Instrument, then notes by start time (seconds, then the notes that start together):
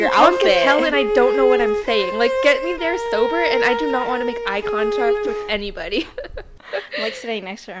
violin
0.00 C5
0.91 G#4
1.85 C5
2.77 A#4
4.60 G#4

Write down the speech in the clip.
your drunk outfit. as hell and I don't know what I'm saying. Like, get me there sober, and I do not want to make eye contact with anybody. I'm like sitting next to her.